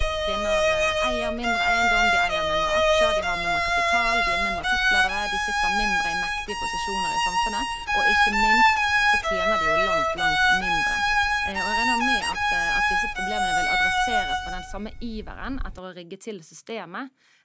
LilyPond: \new Staff \with { instrumentName = "violin" } { \time 4/4 \tempo 4 = 130 dis''2. f''4~ | f''4 dis''2 f''4~ | f''2 fis''4 gis''4~ | gis''2 ais''2~ |
ais''4 gis''4 a''4 gis''4 | e''2 fis''4 gis''4~ | gis''4 ais''4 gis''8 ais''16 gis''4~ gis''16~ | gis''8 fis''2.~ fis''8 | }